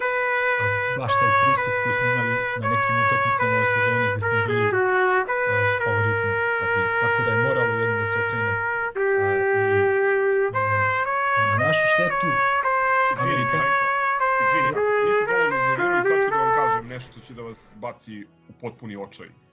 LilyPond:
\new Staff \with { instrumentName = "trumpet" } { \time 4/4 \tempo 4 = 114 b'2 cis''4 b'4~ | b'4 cis''4. b'4. | ais'8 gis'8 fis'4 b'4 ais'4~ | ais'1~ |
ais'4 g'2. | c''4 cis''4 dis''4 cis''4 | c''4 cis''2 c''4 | gis'4 ais'8 c''8 f'8 g'8 a'4 | }